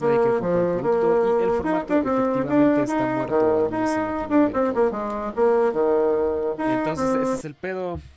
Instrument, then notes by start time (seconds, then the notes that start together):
bassoon
0.00 A#3
0.41 F3
0.82 A#3
1.63 D#4
1.88 D4
2.04 C4
2.48 D4
2.87 D#4
3.29 D#3
3.70 D#4
4.29 D4
4.53 C4
4.74 A#3
4.91 G#3
5.35 A#3
5.72 D#3
6.57 D#4
6.96 C4